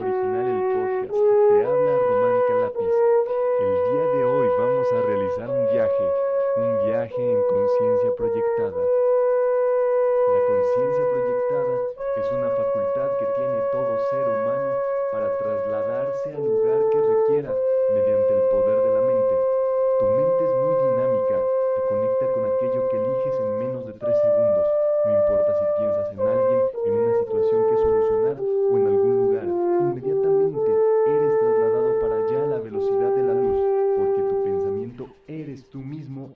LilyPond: \new Staff \with { instrumentName = "horn" } { \time 4/4 \tempo 4 = 55 fis'4 gis'8 b'4 ais'8 b'4~ | b'4 cis''4. b'4 ais'8 | b'2. cis''4~ | cis''2. a'4 |
c''1~ | c''2 d''2 | c''8 ais'8 a'4 g'4 f'8 g'8 | a'2 g'2 | }